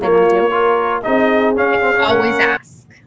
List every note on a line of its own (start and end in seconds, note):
0.00 0.50 A#3
0.00 1.05 A#3
0.00 0.50 F4
0.00 1.02 C#5
0.50 1.02 F4
0.50 1.02 A#4
1.02 1.56 C4
1.02 1.55 D#4
1.02 2.07 G#4
1.02 1.54 D#5
1.55 1.81 C#4
1.55 2.08 C#4
1.55 2.09 F5
1.81 1.94 C4
1.95 2.57 C#4
2.08 2.57 A#3
2.08 2.57 A#4
2.08 2.57 F#5